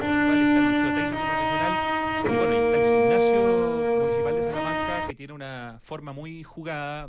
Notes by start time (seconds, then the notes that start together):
0.00 D4
1.12 D#4
2.27 A#3
4.53 D#4